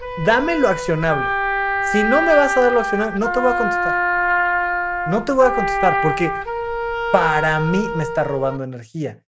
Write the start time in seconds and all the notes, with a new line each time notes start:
0.00 B4
1.06 G4
3.21 F4
5.38 G4
6.45 A#4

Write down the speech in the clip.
Dame lo accionable. Si no me vas a dar lo accionable, no te voy a contestar. No te voy a contestar porque para mí me está robando energía.